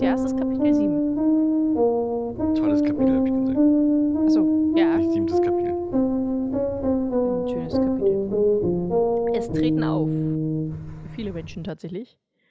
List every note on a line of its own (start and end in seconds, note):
0.00 0.59 C4
0.59 1.16 D4
1.16 1.75 D#4
1.75 2.34 A#3
2.39 2.65 D#4
2.65 2.95 D4
2.98 3.55 C4
3.55 4.14 D4
4.14 4.72 D#4
4.72 5.31 E4
5.31 5.91 F4
5.92 6.51 C4
6.52 6.82 C#4
6.82 7.10 C4
7.10 7.69 B3
7.71 8.00 C4
8.00 8.30 G3
8.31 8.60 G#3
8.62 8.89 F3
8.89 9.49 A#3
9.49 10.68 D#3